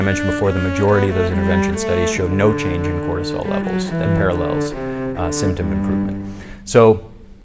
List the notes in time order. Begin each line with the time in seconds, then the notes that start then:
0.00 D4
0.47 C#4
0.89 B3
1.09 A3
1.32 G3
1.73 A3
2.16 D3
3.44 G3
3.64 F#3
3.90 E3
4.29 D3
4.73 C3
5.17 D3
5.56 G2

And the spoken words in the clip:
mentioned before, the majority of those intervention studies show no change in cortisol levels that parallels uh, symptom improvement. So,